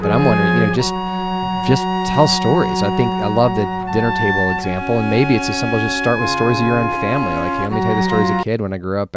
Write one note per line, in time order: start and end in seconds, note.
0.00 0.77 F3
0.00 0.77 G#4
0.00 8.43 C#5
0.00 0.78 G#5
0.77 4.64 F#3
0.77 6.16 F#4
0.77 3.85 A#5
3.86 4.62 A5
4.62 6.14 C#4
4.62 7.70 G#5
6.14 6.91 C#3
6.14 7.70 F4
6.96 7.70 C#4
7.70 8.43 F#3
7.70 8.08 F#4
7.70 8.43 A#5
8.08 8.43 F4